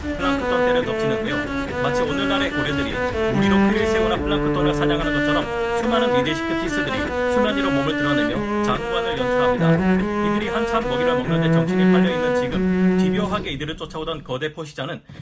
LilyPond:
\new Staff \with { instrumentName = "cello" } { \time 4/4 \tempo 4 = 144 d'8 cis'8 b4 a4 d'8 cis'8 | b4 cis'4 d'8 cis'8 b8 a8 | g4 a4 d2 | d'4 ais4 b4 e'4 |
d'8 c'16 d'16 b4 cis'4 d'4 | gis4 ais4 b4 e8 fis8 | gis4 ais4 b4 e4 | fis4 b4 fis2 | }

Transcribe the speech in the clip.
플랑크톤 떼를 덮치는데요. 마치 오늘날의 고래들이 무리로 크릴새우나 플랑크톤을 사냥하는 것처럼 수많은 리드시크티스들이 수면 위로 몸을 드러내며 장관을 연출합니다. 이들이 한참 먹이를 먹는데 정신이 팔려 있는 지금 집요하게 이들을 쫓아오던 거대 포식자는